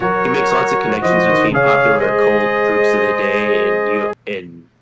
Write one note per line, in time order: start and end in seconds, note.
0.00 1.00 F#3
0.00 1.50 F#4
0.00 1.01 A#4
0.00 1.00 C#5
1.01 1.27 F3
1.01 1.52 C5
1.01 1.52 D#5
1.29 1.49 D#3
1.49 1.99 C#3
1.49 4.13 G#4
1.49 2.01 C#5
1.49 1.99 F5
1.99 4.13 G#3
1.99 4.13 C5
1.99 4.13 D#5